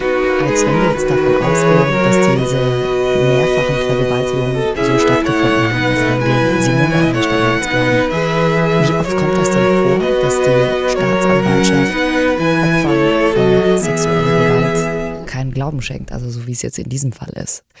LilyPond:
<<
  \new Staff \with { instrumentName = "violin" } { \time 4/4 \tempo 4 = 126 b'2. cis''4~ | cis''4 dis''2.~ | dis''2 e''4 fis''4~ | fis''4 gis''2 fis''4~ |
fis''4 e''2 cis''4~ | cis''4 dis''2 cis''4 | fis''2 gis''4 cis''4 | dis''4 e''2. | }
  \new Staff \with { instrumentName = "violin" } { \time 4/4 fis'4 gis'8 ais'8 b'2 | ais'4 b'2.~ | b'4. a'8 gis'4 cis''4 | b'2~ b'8 cis''16 dis''16 cis''4 |
b'2. ais'4~ | ais'4 b'2 ais'4~ | ais'4 b'2 a'4~ | a'4 gis'2. | }
  \new Staff \with { instrumentName = "viola" } { \time 4/4 dis'2 fis'4 gis'4 | fis'1~ | fis'2 e'2 | dis'4 e'2. |
dis'4 gis'2 fis'4~ | fis'1 | cis'4 dis'4 e'2 | fis'4 b2. | }
  \new Staff \with { instrumentName = "cello" } { \time 4/4 b8 ais8 gis4 dis4 e4 | fis4 b,2.~ | b,2 cis'8 b8 a4 | b8 a8 gis8 fis8 e4 a4 |
b4 e2 fis4~ | fis4 b2 fis4~ | fis4 b4 e4 a4 | fis4 e2. | }
>>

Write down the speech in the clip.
Alex, wenn wir jetzt davon ausgehen, dass diese mehrfachen Vergewaltigungen so stattgefunden haben, also wenn wir Simone an der Stelle jetzt glauben, wie oft kommt das denn vor, dass die Staatsanwaltschaft Opfern von sexueller Gewalt keinen Glauben schenkt, also so wie es jetzt in diesem Fall ist?